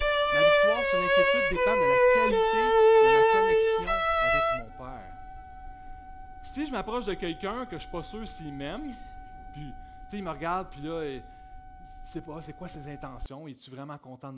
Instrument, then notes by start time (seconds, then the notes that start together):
violin
0.00 D5
0.75 C#5
1.55 B4
2.30 A4
3.86 E5
4.60 F#5